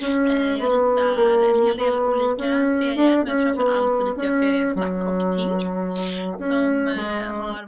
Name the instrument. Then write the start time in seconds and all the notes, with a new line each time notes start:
bassoon
0.00 C#4
0.59 B3
1.15 A#3
1.77 B3
2.37 C#4
2.95 D4
3.26 C#4
3.55 B3
4.16 C#4
4.75 F#3
6.39 C#4
6.95 G#3